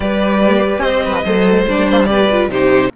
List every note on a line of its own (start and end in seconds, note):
0.00 0.81 G3
0.00 1.25 G4
0.00 0.82 B4
0.00 0.81 D5
0.81 1.22 C4
0.81 1.02 C5
0.81 1.64 D#5
1.04 1.24 B4
1.24 1.66 F#3
1.24 1.67 A4
1.24 2.07 C5
1.67 2.48 G3
1.67 2.07 D4
1.67 1.89 D5
1.89 2.05 C5
2.05 2.27 G4
2.05 2.50 B4
2.05 2.47 D5
2.31 2.50 F4
2.48 2.90 C3
2.48 2.90 D#4
2.48 2.90 G4
2.48 2.90 C5